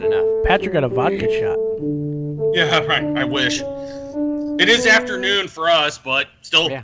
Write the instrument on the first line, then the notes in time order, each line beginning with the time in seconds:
tuba
0.01 A3
0.59 F#3
0.89 G3
1.20 A3
1.78 D3
2.37 A3
2.97 D4
3.57 C#4
4.13 D4
4.75 B3